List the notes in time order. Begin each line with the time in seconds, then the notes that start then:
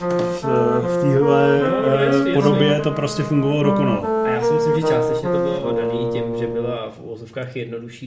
0.00 F3
0.41 A3
0.81 F3
1.20 A#3
1.59 C4
1.96 C#4
2.40 G3
2.76 G#3
3.62 G3
4.01 A3
4.39 A#3
4.81 D#3
5.22 F3
5.60 A#2